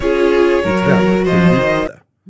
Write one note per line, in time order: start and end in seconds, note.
0.00 0.61 C#4
0.00 0.62 F4
0.00 0.63 G#4
0.00 1.23 C#5
0.62 1.26 F#3
0.62 1.87 F#4
0.62 1.24 A#4
1.24 1.56 F3
1.24 1.86 C5
1.24 1.88 D#5
1.56 1.87 D#3